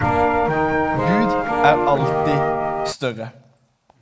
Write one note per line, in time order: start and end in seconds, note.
0.00 0.47 A#3
0.00 0.48 D4
0.00 0.96 A#4
0.00 0.49 F5
0.47 0.96 D#3
0.47 1.45 D#4
0.47 0.97 G5
0.96 1.45 G#3
0.96 1.45 C5
0.96 1.97 F5
1.45 1.96 A#3
1.45 1.94 D4
1.45 1.70 A#4
1.70 1.94 F4
1.94 2.92 D#3
1.94 2.91 A#3
1.94 2.92 G4
1.94 2.92 D#5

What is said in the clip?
Gud er alltid større.